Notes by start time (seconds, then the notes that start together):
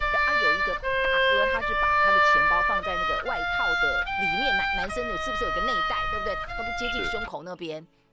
0.00 D5
0.82 C5
1.60 D5
2.82 D#5
3.25 F5
4.05 G5
4.89 D#5
6.47 F5